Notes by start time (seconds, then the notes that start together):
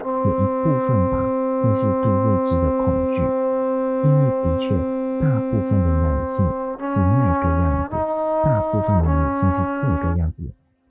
0.00 C4
6.79 C#4
7.90 D#4
9.05 C#4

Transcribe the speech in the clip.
有一部分吧，会是对未知的恐惧，因为的确，大部分的男性是那个样子，大部分的女性是这个样子。